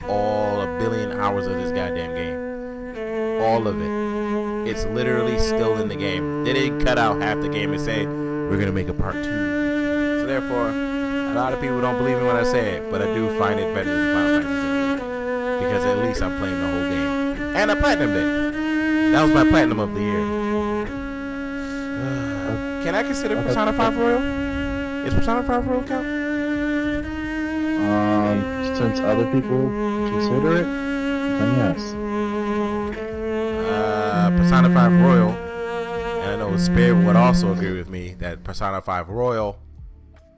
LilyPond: \new Staff \with { instrumentName = "cello" } { \time 4/4 \tempo 4 = 51 b2~ b8 a8 gis4 | a4 d2~ d8. d'16~ | d'8. cis'4 b4 a4 d'16~ | d'16 cis'8 b4 cis'4 d'4 dis'16~ |
dis'8. gis4 cis'2~ cis'16~ | cis'2 d'4 dis'4 | c'4 gis4 cis'4 gis4 | a4 f4 ais4 f4 | }